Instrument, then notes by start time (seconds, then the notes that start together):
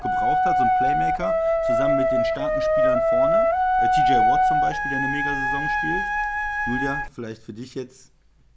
flute
0.00 F#5
1.19 E5
2.36 D#5
2.95 E5
3.52 F#5
4.70 G#5